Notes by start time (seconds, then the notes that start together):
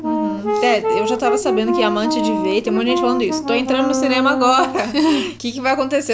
0.00 D#4
0.42 G#4
0.79 A4
1.22 G#4
1.41 F#4
1.61 F4
2.00 D#4
2.64 F4
2.71 F#4
2.83 F4
3.25 D#4
3.41 C#4
3.63 C4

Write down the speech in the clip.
Uhum. É, eu já tava sabendo que amante de ver, tem muita gente falando isso. Tô entrando no cinema agora. O que, que vai acontecer?